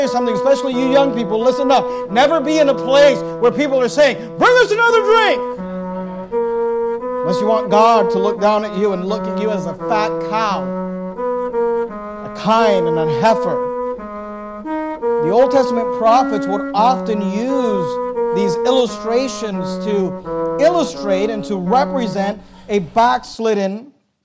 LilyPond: \new Staff \with { instrumentName = "bassoon" } { \time 4/4 \tempo 4 = 86 b4 e4 b4 e4~ | e2. b4 | fis4 ais4 b4 ais4 | gis4 fis4 e4 fis4 |
b8 ais8 gis4 ais4 b4 | gis4 dis'8 ais8 b4 cis'4 | fis4 b4 ais4 gis4 | fis4 e4 cis4 fis4 | }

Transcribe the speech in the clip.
you something, especially you young people, listen up. Never be in a place where people are saying, bring us another drink. Unless you want God to look down at you and look at you as a fat cow, a kine and a heifer. The Old Testament prophets would often use these illustrations to illustrate and to represent a backslidden